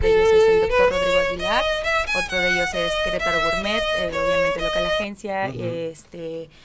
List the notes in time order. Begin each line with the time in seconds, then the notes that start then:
0.01 A4
0.69 B4
0.90 C#5
1.39 D#5
1.83 E5
2.07 G#5
2.28 F#5
2.73 D#5
3.19 E5
3.63 D#5
4.12 C#5
4.58 D#5